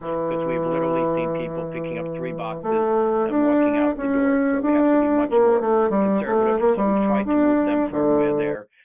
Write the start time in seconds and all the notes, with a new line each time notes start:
0.00 E3
2.63 A3
3.29 D4
3.97 C#4
4.62 D4
5.30 A#3
5.60 A3
5.89 G3
6.26 A3
6.59 A#3
6.76 G3
7.25 D4
7.91 D3